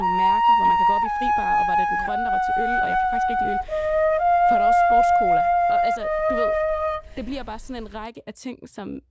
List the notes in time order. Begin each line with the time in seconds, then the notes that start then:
0.00 A#5
1.04 G#5
2.07 F#5
3.68 D#5
4.18 F5
5.98 D#5